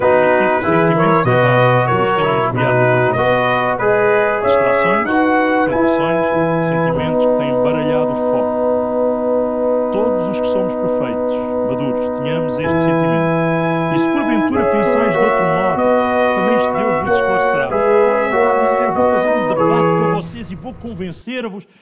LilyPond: <<
  \new Staff \with { instrumentName = "trumpet" } { \time 4/4 \tempo 4 = 95 b'4. cis''8 dis''4 cis''4 | b'4 dis''4 b'4 e''4 | fis''4 gis''2 fis''4~ | fis''1~ |
fis''1 | gis''2. e''4~ | e''4 dis''4. e''8 fis''4 | e''2 dis''4 cis''4 | }
  \new Staff \with { instrumentName = "horn" } { \time 4/4 fis'4 gis'8 ais'8 b'4 ais'4 | fis'4 b'4 dis''4 cis''4 | b'1~ | b'1~ |
b'1~ | b'2. cis''4~ | cis''4 b'2 cis''4 | b'4 cis''4 b'2 | }
  \new Staff \with { instrumentName = "trombone" } { \time 4/4 dis'4 e'4 fis'4. e'8 | dis'4 fis'4 gis'2 | fis'4 e'2 dis'4~ | dis'1~ |
dis'1 | e'2. gis'4 | fis'1 | gis'4 fis'4. dis'8 gis'4 | }
  \new Staff \with { instrumentName = "tuba" } { \time 4/4 b4 e4 b,4 fis4 | b,4 b4 gis4 cis'4 | dis'4 e'4 e4 b4~ | b1~ |
b1 | e2 e'8 dis'8 cis'8 b8 | ais4 b2 ais4 | gis4 ais4 b4 e4 | }
>>